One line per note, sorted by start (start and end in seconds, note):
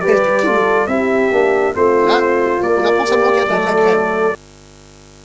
0.00 0.87 G3
0.00 0.45 G4
0.00 0.45 B4
0.00 0.86 D5
0.45 0.88 F4
0.45 0.89 A4
0.86 1.30 C4
0.86 1.31 E4
0.86 1.75 G4
0.86 1.73 E5
1.31 1.74 A#3
1.31 1.73 D4
1.73 2.60 A3
1.73 2.60 C4
1.73 3.05 F4
1.73 2.62 C5
2.60 3.47 A#3
2.60 4.35 D5
3.05 3.49 G4
3.49 4.35 F#3
3.49 4.35 A3
3.49 4.35 A4